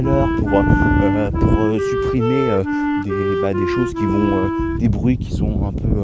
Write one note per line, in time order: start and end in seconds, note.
0.00 0.42 E4
0.42 1.29 D4
1.30 1.74 E4
1.74 2.17 G4
2.17 2.60 A4
2.61 3.04 D4
3.06 3.49 G4
3.49 3.92 F4
3.92 4.79 E4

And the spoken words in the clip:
l'heure, pour, euh, pour euh, supprimer euh, des, bah, des choses qui vont, des bruits qui sont un peu